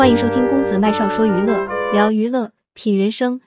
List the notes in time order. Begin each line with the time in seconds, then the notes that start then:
0.00 G2 A#3 D4 G4
0.41 G3
0.82 F#3 D4 A4
1.27 G3 G4 A#4
1.46 E4 C5
1.66 G#3 F4 B4 D5